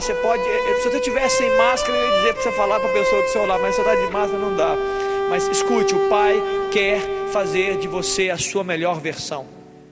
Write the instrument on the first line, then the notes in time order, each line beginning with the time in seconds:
violin
0.01 B4
1.18 C5
1.76 D5
2.35 C5
3.52 B4
4.13 G4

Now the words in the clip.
Você pode, eh, se você estiver sem máscara, eu ia dizer para você falar para a pessoa do seu lado, mas você está de máscara, não dá. Mas escute, o Pai quer fazer de você a sua melhor versão.